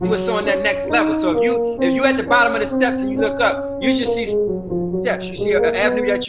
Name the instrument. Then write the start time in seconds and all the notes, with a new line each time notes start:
tuba
0.00 F#3
0.44 C#4
0.89 D#4
1.33 A#3
1.77 C4
2.26 C#4
2.70 C4
3.16 C#4
3.81 C4
4.04 A#3
4.26 G#3
4.46 F#3
4.70 F3
4.91 F#3
5.39 G#3
5.58 A#3
5.80 B3